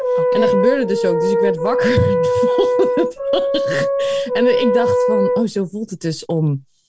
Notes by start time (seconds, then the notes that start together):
0.00 B4
0.79 A#4
1.57 B4
3.16 C#5
4.28 B4